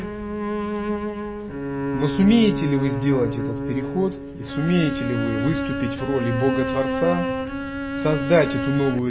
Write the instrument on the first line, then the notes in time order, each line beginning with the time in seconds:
cello
0.00 G#3
1.49 C#3
4.48 C#4
5.98 C4
7.47 C#4